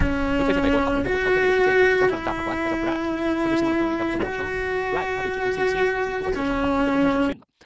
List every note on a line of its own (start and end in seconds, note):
0.00 1.05 C#4
1.05 2.09 F#4
2.09 4.19 E4
4.22 6.33 F#4
6.35 7.33 C#4